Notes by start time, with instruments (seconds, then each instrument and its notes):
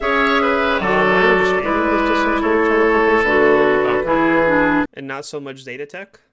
0.00 bassoon C#4, clarinet G#4, oboe C#5, flute E5
0.42 oboe B4
0.80 bassoon F#3, clarinet F#4, oboe A4, flute D5
1.62 bassoon G#3, clarinet E4, oboe B4
2.41 bassoon A3, oboe A4, flute C#5
3.23 bassoon D3, clarinet F#4, flute B4
4.03 bassoon E3, clarinet E4, oboe G#4
4.46 clarinet D4